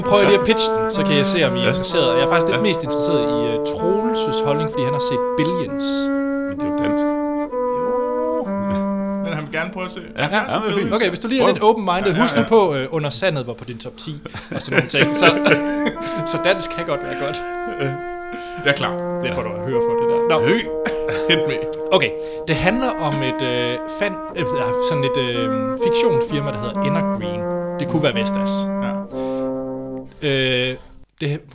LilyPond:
\new Staff \with { instrumentName = "bassoon" } { \time 4/4 \tempo 4 = 64 b8 a8 g8 fis8 e4 d4 | a4 b4 cis'4 d'4 | b4 g4 a2~ | a1 |
d'4 e'4 f'2 | f4 ais4 dis2 | dis'2 b4 c'8 ais8 | gis8 g8 f4 g4 c4 | }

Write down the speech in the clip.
prøver jeg lige at pitche den, så kan jeg se, om I er Ja. interesseret. Og jeg er faktisk lidt Ja. mest interesseret i uh, Troelses holdning, fordi han har set Billions. Men det er jo dansk. Jo. Men han vil gerne prøve at se. Ja, ja, bedre. fint. Okay, hvis du lige er lidt open-minded, Ja, ja, husk nu ja. på, uh, under sandet var på din top 10, og sådan nogle ting. Så, så dansk kan godt være godt. Jeg er klar. Det får du at høre for det der. Nå, Hø. Hit me. okay. Det handler om et, øh, fan, øh, sådan et øh, fiktionsfirma, der hedder Evergreen. Det kunne være Vestas. Ja. Øh, det,